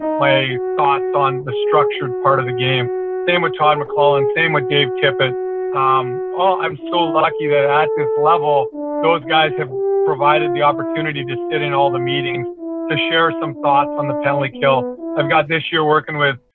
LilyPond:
\new Staff \with { instrumentName = "horn" } { \time 4/4 \tempo 4 = 124 dis'4 fis'2 gis'4 | fis'2.~ fis'8 gis'16 a'16 | gis'4 fis'2.~ | fis'2 e'4 a'4~ |
a'2 d'4 e'8 fis'8 | g'4 f'4 e'4 f'4~ | f'2 e'2 | d'2 b4 e'4 | }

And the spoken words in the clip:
my thoughts on the structured part of the game. Same with Todd McLellan, same with Dave Tippett. Um, all, I'm so lucky that at this level, those guys have provided the opportunity to sit in all the meetings, to share some thoughts on the penalty kill, I've got this year working with